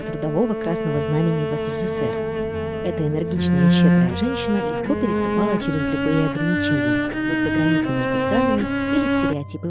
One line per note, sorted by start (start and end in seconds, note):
0.00 3.36 A3
3.36 4.09 F3
4.09 4.84 A#3
4.85 5.60 G#3
5.60 6.35 C#4
6.35 7.10 D4
7.13 7.84 D#4
7.84 8.59 C4
8.61 9.33 C#4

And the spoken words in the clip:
Трудового Красного Знамени в СССР. Эта энергичная и щедрая женщина легко переступала через любые ограничения, будь то границы между странами или стереотипы